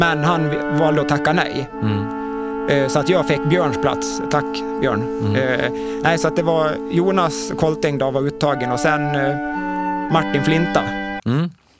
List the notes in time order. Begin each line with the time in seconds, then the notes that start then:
0.00 D3 D4 A4 F#5
1.67 A3 C#4 E5
8.41 D4 F#5
9.53 F#3 A5
10.08 G3 B4 G5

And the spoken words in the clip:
Men han valde att tacka nej. Mm. Så att jag fick Björns plats. Tack Björn. Mm. nej, så att det var Jonas Kolting då var uttagen och sen Martin Flinta. Mm.